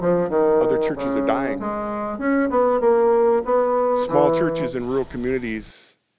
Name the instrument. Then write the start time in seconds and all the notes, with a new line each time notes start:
bassoon
0.00 F3
0.29 D#3
0.95 C#3
1.59 G#3
2.18 C#4
2.50 B3
2.80 A#3
3.44 B3
4.08 E3